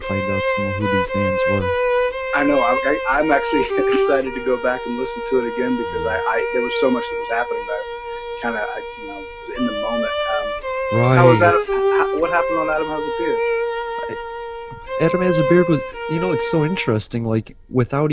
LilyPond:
\new Staff \with { instrumentName = "violin" } { \time 4/4 \tempo 4 = 113 c''4. b'8 c''4 b'4 | c''2 ais'4 g'4 | ais'1~ | ais'1~ |
ais'2 d''2 | c''4 ais'8 gis'8 g'4 c''4 | ais'1 | c''2 ais'2 | }